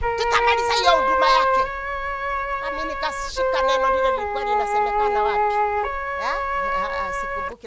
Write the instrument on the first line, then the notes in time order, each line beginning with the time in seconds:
flute
0.02 A#4
0.83 C5
1.64 C#5
3.35 C5
4.17 G#4
5.83 C#5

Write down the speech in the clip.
tutamaliza hiyo huduma yake. Ami nikashika neno lile lilikuwa linasemekana wapi? Eh? Ah, ah, sikumbuki